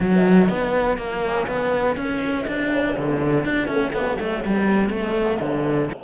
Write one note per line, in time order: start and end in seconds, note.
0.00 0.49 F#3
0.49 0.97 B3
0.97 1.46 A#3
1.47 1.96 B3
1.96 2.45 C#4
2.47 2.96 D4
2.96 3.44 D3
3.44 3.67 D4
3.67 3.92 C#4
3.93 4.18 B3
4.19 4.44 A3
4.44 4.89 G3
4.89 5.38 A3
5.40 5.89 D3